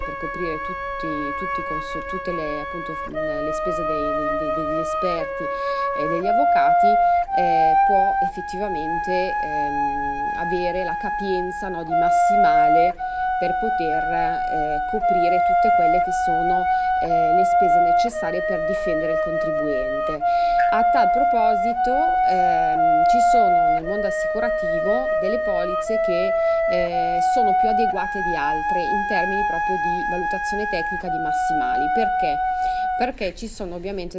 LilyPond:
\new Staff \with { instrumentName = "flute" } { \time 4/4 \tempo 4 = 58 cis''2. dis''4~ | dis''4 cis''4 f''4 g''4 | gis''2.~ gis''8 f''8~ | f''8 fis''2 f''4 fis''8~ |
fis''8 f''4 dis''2 f''8~ | f''4 fis''4 f''4 dis''4~ | dis''4 e''4 fis''4 gis''4~ | gis''2 fis''2 | }